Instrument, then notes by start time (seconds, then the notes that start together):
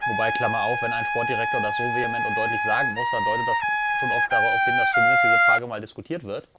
trumpet
0.00 G#5
2.96 A#5
3.61 G#5
4.29 G5
4.93 F5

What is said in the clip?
Wobei, Klammer auf, wenn ein Sportdirektor das so vehement und deutlich sagen muss, dann deutet das schon oft darauf hin, dass zumindest diese Frage mal diskutiert wird.